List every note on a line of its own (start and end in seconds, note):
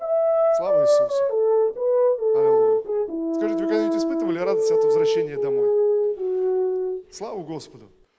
0.00 0.66 E5
0.66 1.08 D5
1.08 1.29 C#5
1.29 1.73 A4
1.75 2.18 B4
2.18 2.84 A4
2.85 3.07 G#4
3.08 4.40 E4
4.41 5.30 A4
5.33 6.16 G#4
6.16 7.04 F#4